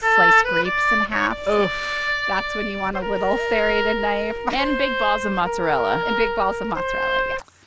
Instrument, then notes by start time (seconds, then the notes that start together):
oboe
0.01 A4
0.44 B4
0.64 D5
1.11 C#5
1.30 D5
2.93 C5
3.01 A#4
4.56 C5
5.44 A#4
6.75 C5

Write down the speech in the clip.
slice grapes in half, Oof. that's when you want a little serrated knife And big balls of mozzarella. and big balls of mozzarella. Yes.